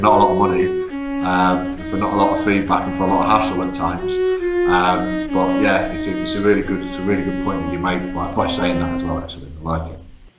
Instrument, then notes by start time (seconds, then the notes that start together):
viola
0.00 F#4
0.89 C#4
1.78 D#4
2.65 C#4
3.98 F#4
4.39 F4
4.86 D#4
5.28 C#4
5.72 D#4
6.64 C#4
8.37 C4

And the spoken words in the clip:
not a lot of money, um, for not a lot of feedback, and for a lot of hassle at times. Um, but yeah, it's a, it's a really good it's a really good point that you make by, by saying that as well. Actually, I like it.